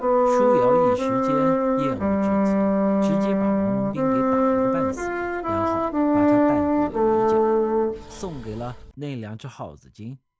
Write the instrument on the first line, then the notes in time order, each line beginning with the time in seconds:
bassoon
0.00 B3
0.97 C4
1.99 G3
3.94 C4
4.96 F4
5.43 E4
5.92 D4
6.93 A3